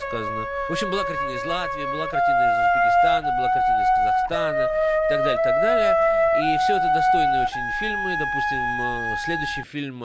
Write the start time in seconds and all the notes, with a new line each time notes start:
0.00 C#5
2.12 F5
3.21 F#5
4.30 D#5
5.35 E5
6.41 F#5
7.51 G#5